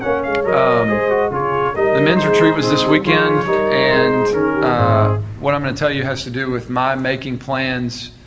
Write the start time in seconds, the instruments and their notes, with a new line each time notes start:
0.00 tuba A#3, trombone C#4, horn C#5, trumpet F#5
0.23 tuba G#3, trumpet F5
0.44 tuba F#3, trombone A#4, trumpet D#5
0.88 tuba G#3, trombone G#4, horn C5
1.10 trombone F#4
1.29 tuba C#3, trombone F4, horn G#4, trumpet C#5
1.74 tuba G3, trombone D#4, horn A#4, trumpet D#5
2.15 tuba G#3, horn G#4, trumpet C5
2.56 trombone C4, horn D#4, trumpet G#4
2.84 tuba G3
3.03 tuba F3, trombone F4, horn G#4, trumpet C#5
3.45 tuba G3, trombone D#4, horn A#4
3.89 tuba G#3, trumpet C5
4.16 horn G#4
4.31 tuba D#3, trombone C#4, trumpet A#4
4.53 horn G4
4.75 tuba G#2, trombone C4, horn D#4, trumpet G#4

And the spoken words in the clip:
Um, the men's retreat was this weekend, and uh, what I'm going to tell you has to do with my making plans